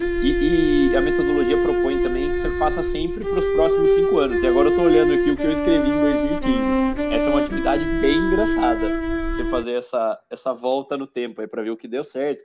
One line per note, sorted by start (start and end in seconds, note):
0.00 3.21 F4
3.22 4.29 G4
4.29 5.36 F4
5.37 6.41 D4
6.41 6.94 C4
6.96 7.50 D4
7.50 9.64 E4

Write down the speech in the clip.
E, e a metodologia propõe também que você faça sempre para os próximos cinco anos. E agora eu estou olhando aqui o que eu escrevi em 2015. Essa é uma atividade bem engraçada você fazer essa, essa volta no tempo aí para ver o que deu certo, o